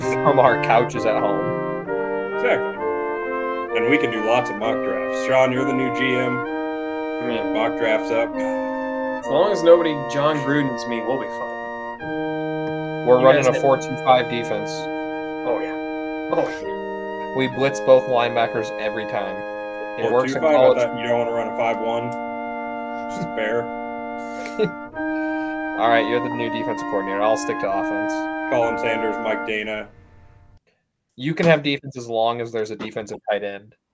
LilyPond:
<<
  \new Staff \with { instrumentName = "trumpet" } { \time 4/4 \tempo 4 = 65 c''4 g'4 ais'4 c''4 | d''4 dis''4 f''4 g''4~ | g''4 a''4 ais''2~ | ais''4 g''2.~ |
g''2 ais''4 gis''4~ | gis''2 f''2~ | f''2. g''4 | ais''4. gis''8 g''4 f''4 | }
  \new Staff \with { instrumentName = "horn" } { \time 4/4 g'8 f'8 dis'4 d'8 g'8 f'4~ | f'4 c''4 ais'2~ | ais'4 c''4 d''2~ | d''4 ais'2.~ |
ais'2. c''4~ | c''2 ais'2~ | ais'1~ | ais'1 | }
  \new Staff \with { instrumentName = "trombone" } { \time 4/4 dis'8 d'8 c'4 ais8 dis'8 d'8 c'8 | ais8 d'8 g'4 f'4 dis'4~ | dis'2 f'2~ | f'4 dis'2.~ |
dis'1~ | dis'2 d'2~ | d'2. dis'4 | f'8 dis'8 f'4 dis'4 d'4 | }
  \new Staff \with { instrumentName = "tuba" } { \time 4/4 c8 d8 dis8 f8 g4 a4 | ais4 c'4 d'4 dis'4 | d'4 c'4 ais2~ | ais4 dis2. |
dis'2 g4 gis4~ | gis2 ais2~ | ais2. dis'4 | d'2 dis'4 ais4 | }
>>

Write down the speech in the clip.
from our couches at home. Exactly. And we can do lots of mock drafts. Sean, you're the new GM. I mean, mock drafts up. As long as nobody Jon Gruden's me, we'll be fine. We're you running a four-two-five defense. Oh yeah. Oh yeah. We blitz both linebackers every time. It or works two, five, you don't want to run a five-one. Just a bear. All right, you're the new defensive coordinator. I'll stick to offense. Colin Sanders, Mike Dana. You can have defense as long as there's a defensive tight end.